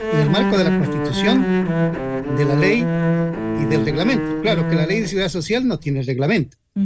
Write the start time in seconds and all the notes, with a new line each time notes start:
0.00 A3
0.26 G3
0.56 F#3
0.84 D3
1.12 G3
1.39 F#3
1.66 E3
1.96 C3
2.22 D3
2.77 E3
3.36 A2
3.88 D#3
4.47 E3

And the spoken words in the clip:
en el marco de la Constitución, de la ley y del reglamento. Claro que la ley de seguridad social no tiene reglamento.